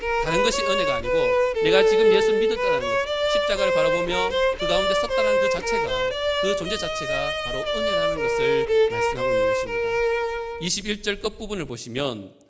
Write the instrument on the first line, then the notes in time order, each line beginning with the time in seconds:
violin
0.00 A#4
0.25 B4
0.51 C#5
1.03 B4
1.54 A4
2.55 B4
2.80 C#5
3.06 D5
3.56 C5
4.10 A#4
4.30 C5
4.59 D5
5.08 C5
5.61 A#4
5.87 C5
6.10 D5
6.64 D#5
7.65 D5
8.16 A#4
8.67 A4
8.90 A#4
9.16 C5
9.66 A#4